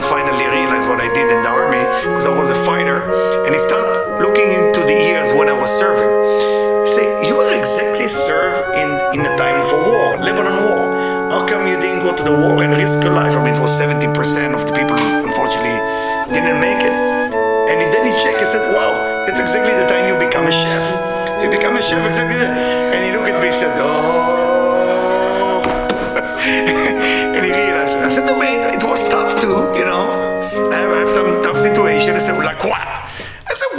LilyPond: <<
  \new Staff \with { instrumentName = "trumpet" } { \time 4/4 \tempo 4 = 59 cis''2. dis''4~ | dis''1 | f''8 fis''8 gis''16 f''16 fis''16 gis''16 fis''2~ | fis''2~ fis''8 g''8 a''4 |
gis''4 a''4 fis''2 | gis''2 fis''2~ | fis''2 gis''8 fis''8 f''4~ | f''4 dis''2 f''4 | }
  \new Staff \with { instrumentName = "horn" } { \time 4/4 gis'4 ais'8 c''8 cis''2 | c''1 | cis''4 b'4 a'2~ | a'1 |
b'4 cis''2 b'4~ | b'1~ | b'2 gis'2 | ais'2 gis'2 | }
  \new Staff \with { instrumentName = "trombone" } { \time 4/4 f'4. fis'8 gis'4 ais'4 | gis'1~ | gis'8 fis'8 f'4 cis'2 | d'2. e'4 |
d'4 e'2 dis'4 | e'2 dis'2~ | dis'2. cis'4~ | cis'2 c'4 gis4 | }
  \new Staff \with { instrumentName = "tuba" } { \time 4/4 cis'8 c'8 ais4 f4 fis4 | gis1 | cis'4 cis4 fis2 | d2 d'4 cis'4 |
b4 a2 b4 | e8 fis8 gis8 e8 b2~ | b2 c'4 cis'8 c'8 | ais8 gis8 fis4 gis4 cis4 | }
>>